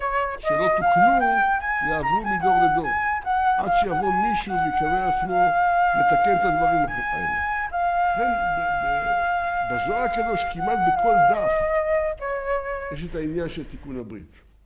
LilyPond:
\new Staff \with { instrumentName = "flute" } { \time 4/4 \tempo 4 = 148 cis''4 dis''4 f''4 g''4 | gis''4 ais''8 gis''8 fis''4 gis''4 | fis''4 f''8 fis''8 gis''4 fis''4~ | fis''4 f''2.~ |
f''4 gis''2 f''4~ | f''1~ | f''2 fis''4 f''4 | dis''2 cis''2 | }